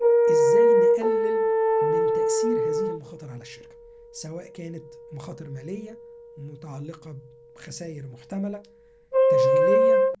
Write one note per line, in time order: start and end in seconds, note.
0.00 1.01 A#4
1.01 3.02 A4
3.02 9.12 A#4
9.12 10.14 C5